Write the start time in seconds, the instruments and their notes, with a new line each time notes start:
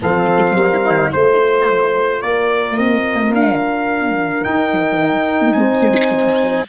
0.01 tuba F3, trombone C4, horn A4, trumpet F5
0.55 tuba G3, horn A#4
1.11 tuba A3, trombone F4, trumpet C5, horn C5
2.21 tuba A#3, horn A#4, trumpet D5
2.77 tuba C4, trumpet D#5
3.33 tuba D4, trumpet F5
4.44 trombone D#4, tuba D#4, trumpet G5
5.52 tuba C4, trumpet G#5
5.58 horn C5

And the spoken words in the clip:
行ってきました。いつ頃行ってきたの？えーっとね、うん。もうちょっと記憶が記憶が